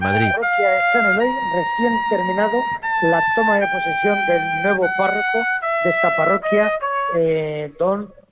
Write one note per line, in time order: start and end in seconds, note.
0.00 0.40 G5
0.41 1.20 F5
1.20 2.80 A#5
2.82 3.60 A5
3.60 4.80 G5
4.81 5.61 F#5
5.61 6.41 E5
6.42 6.81 D#5
6.81 7.21 C#5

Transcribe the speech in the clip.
Madrid. La parroquia de San Eloy, recién terminado la toma de posesión del nuevo párroco de esta parroquia, eh, don